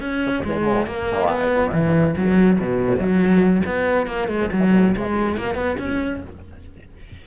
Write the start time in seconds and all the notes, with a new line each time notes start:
0.00 C#4
0.44 G#3
0.86 A#3
1.28 B3
1.72 E3
2.16 F#3
2.60 B2
2.98 F#3
3.66 B3
4.06 A#3
4.28 G#3
4.52 F#3
4.96 G#3
5.36 A#3
5.55 B3
5.79 C#4